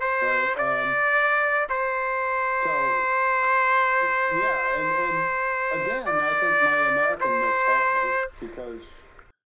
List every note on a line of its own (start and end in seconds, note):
0.00 0.55 C5
0.57 1.67 D5
1.69 6.05 C5
6.05 7.15 D5
7.20 8.30 C5